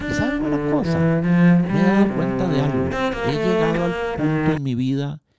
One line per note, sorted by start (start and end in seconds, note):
0.00 0.41 D4
0.41 0.83 D3
0.83 1.22 E3
1.22 1.64 F3
1.69 2.09 G3
2.09 2.92 C3
2.92 3.12 C4
3.12 3.33 A#3
3.33 3.74 A3
3.76 4.18 A#3
4.18 4.58 D#3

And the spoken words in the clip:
Y saben una cosa, me he dado cuenta de algo. He llegado al punto en mi vida